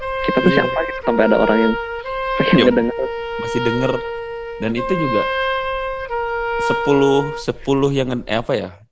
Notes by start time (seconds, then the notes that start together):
0.00 C5
1.03 A#4
2.03 C5
2.70 A#4
4.76 C5
6.09 A#4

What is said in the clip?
kita tuh Iya. siapa gitu sampai ada orang yang pengen Iya. ngedenger masih denger dan itu juga 10 10 yang eh, apa ya